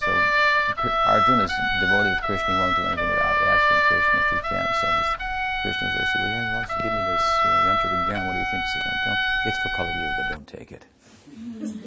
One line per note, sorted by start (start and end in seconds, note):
0.01 0.75 D5
0.76 1.48 E5
1.48 2.22 F#5
2.22 2.96 E5
2.96 4.42 D5
4.42 5.17 E5
5.19 6.67 F#5
6.68 8.13 E5
8.13 10.36 F#5